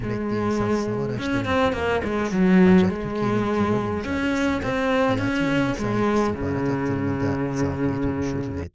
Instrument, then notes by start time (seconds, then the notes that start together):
cello
0.02 G#3
1.18 C#4
1.45 C4
1.73 A#3
2.04 G#3
2.31 F#3
2.88 G#3
4.04 C#4
4.62 C4
5.18 C#4
5.78 G#3
6.34 C#3